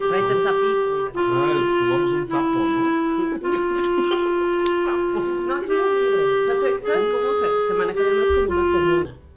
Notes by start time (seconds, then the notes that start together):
0.00 G4
1.14 F4
2.27 E4
3.40 F4
5.66 G4
6.81 G#4
7.93 G4
8.48 F4